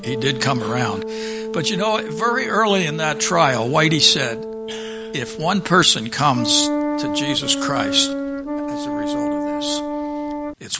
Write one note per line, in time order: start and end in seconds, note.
0.00 6.32 A3
6.33 7.39 D4
7.39 8.44 C#4
8.44 10.54 D4